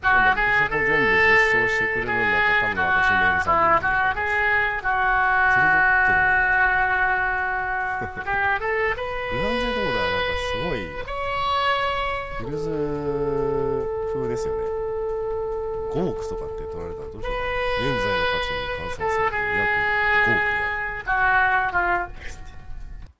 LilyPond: \new Staff \with { instrumentName = "oboe" } { \time 4/4 \tempo 4 = 87 fis'8 gis'8 a'2 gis'4 | fis'4 e'8 fis'8 gis'4 fis'4~ | fis'1 | g'8 a'8 b'2. |
cis''2 a'2~ | a'1~ | a'4 b'2~ b'8 a'8 | gis'2~ gis'8 fis'4 f'8 | }